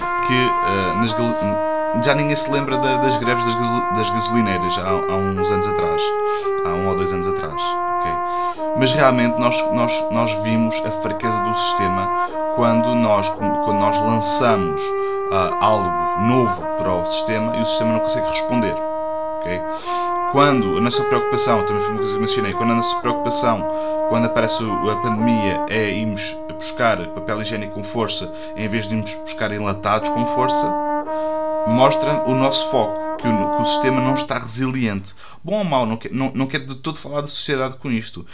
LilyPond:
\new Staff \with { instrumentName = "trombone" } { \time 4/4 \tempo 4 = 56 f'4 dis'4. d'8 f'4~ | f'8 g'8 gis'4 g'4 f'4 | dis'2~ dis'8 f'4 dis'8~ | dis'8 d'4 g'4 f'4 dis'8~ |
dis'2~ dis'8 f'8 g'8 gis'8~ | gis'8 g'8 f'8 d'8 dis'4 f'8 d'8 | dis'1 | d'4 dis'2 d'4 | }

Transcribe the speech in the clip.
que uh, nas, já ninguém se lembra da, das greves das, das gasolineiras há, há uns anos atrás, há um ou dois anos atrás. Okay? mas realmente nós, nós, nós vimos a fraqueza do sistema quando nós, quando nós lançamos uh, algo novo para o sistema e o sistema não consegue responder. Okay? Quando a nossa preocupação, também foi uma coisa que mencionei, quando a nossa preocupação, quando aparece a pandemia, é irmos buscar papel higiênico com força em vez de irmos buscar enlatados com força, mostra o nosso foco que o, que o sistema não está resiliente. Bom ou mau, não, não, não quero de todo falar da sociedade com isto.